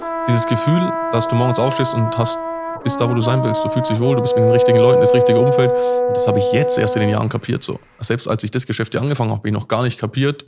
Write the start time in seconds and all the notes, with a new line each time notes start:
0.00 E4
2.81 C#4
3.20 D#4
3.99 B3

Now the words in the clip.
Dieses Gefühl, dass du morgens aufstehst und hast bist da, wo du sein willst. Du fühlst dich wohl, du bist mit den richtigen Leuten, das richtige Umfeld. Und das habe ich jetzt erst in den Jahren kapiert. So Selbst als ich das Geschäft hier angefangen habe, habe ich noch gar nicht kapiert,